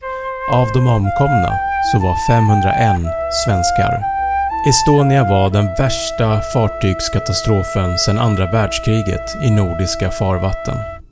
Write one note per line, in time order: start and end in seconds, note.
0.01 1.01 C5
1.02 1.49 F5
1.49 1.99 G5
1.99 2.48 A5
2.48 2.98 G5
3.03 3.48 E5
3.48 3.98 F5
4.00 4.49 G5
4.49 4.98 A5
4.98 5.48 F5
5.50 11.00 E5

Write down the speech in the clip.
Av de omkomna så var 501 svenskar. Estonia var den värsta fartygskatastrofen sedan andra världskriget i nordiska farvatten.